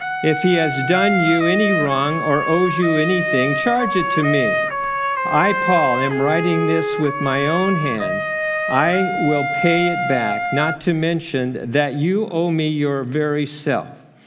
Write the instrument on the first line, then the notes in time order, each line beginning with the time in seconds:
trumpet
0.00 F#5
0.93 F5
1.40 D#5
1.89 C#5
2.81 D#5
3.78 C#5
4.22 D#5
4.70 C#5
5.16 C5
6.09 G#4
7.04 C#5
7.99 D#5
8.92 F5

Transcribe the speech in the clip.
If he has done you any wrong or owes you anything, charge it to me. I, Paul, am writing this with my own hand. I will pay it back, not to mention that you owe me your very self.